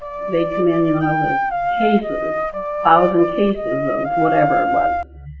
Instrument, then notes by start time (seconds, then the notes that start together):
flute
0.00 D5
1.00 G5
1.50 F5
2.01 D#5
2.52 D5
3.54 D#5
4.04 F5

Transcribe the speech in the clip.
They'd come in, you know, with cases, thousand cases of whatever it was.